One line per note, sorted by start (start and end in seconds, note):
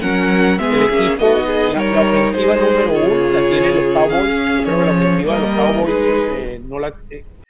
0.00 0.58 F#3
0.00 0.58 C#4
0.00 0.59 A#4
0.00 0.58 F#5
0.58 0.88 G#3
0.58 0.88 B3
0.58 1.19 G#4
0.58 1.16 E5
0.89 1.16 A#3
0.89 1.19 C#4
1.16 1.74 B3
1.16 2.91 D#4
1.16 1.46 F#4
1.16 1.76 D#5
1.46 1.75 G#4
1.74 2.32 G3
1.74 2.34 A#4
1.74 2.32 C#5
2.32 2.93 G#3
2.32 5.26 G#4
2.32 2.90 C5
2.91 4.09 C#3
2.91 4.08 F4
2.91 4.09 C#5
4.09 4.66 C#4
4.09 5.24 C#4
4.09 4.64 F5
4.64 5.24 F3
4.64 5.22 C#5
5.24 5.83 G3
5.24 5.82 A#3
5.24 5.86 A#4
5.24 5.84 D#5
5.82 6.42 G#3
5.82 6.40 D#4
5.82 6.44 G#4
5.82 6.43 B4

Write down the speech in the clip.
mí, el equipo, la, la, ofensiva número uno la tienen los Cowboys. Yo creo que la ofensiva de los Cowboys eh, no la, eh,